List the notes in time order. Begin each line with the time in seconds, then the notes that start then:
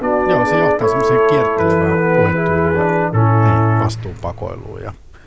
0.00 B3 D4 F#4 D5
0.43 G#4
0.78 A3 E4 A4 C#5
1.57 E3 B4
1.96 B3
2.32 E4 G#4
2.74 D4
3.12 A2 C#4 E4 A4